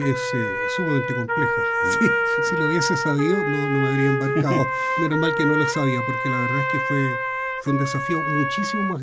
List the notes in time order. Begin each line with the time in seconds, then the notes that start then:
0.00 B4
1.27 A#4
3.17 G#4
4.45 C5
5.11 A#4
5.73 C5
7.65 C#5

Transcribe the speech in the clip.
es eh, sumamente compleja. Sí, si lo hubiese sabido, no, no me habría embarcado. Menos mal que no lo sabía, porque la verdad es que fue fue un desafío muchísimo más